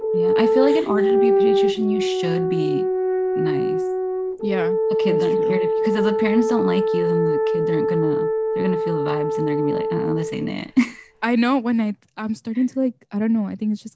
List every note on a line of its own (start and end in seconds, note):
0.00 0.85 A4
0.85 1.74 G4
1.74 4.38 F#4
4.39 10.57 A4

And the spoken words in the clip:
Yeah. I feel like in order to be a pediatrician, you should be nice. Yeah. The kids aren't scared of you. Because if the parents don't like you, then the kids aren't gonna they're gonna feel the vibes and they're gonna be like, oh, this ain't it. I know when I I'm starting to like I don't know I think it's just